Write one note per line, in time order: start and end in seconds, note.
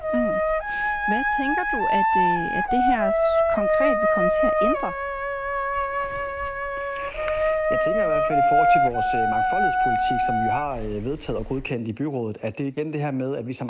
0.00 0.59 D#5
0.60 1.78 G#5
1.78 2.36 A5
2.36 2.65 G#5
2.66 2.96 F#5
2.97 3.55 E5
3.55 4.73 D#5
4.73 7.11 C#5
7.13 8.30 D#5
8.30 8.89 F5
8.92 10.70 F#5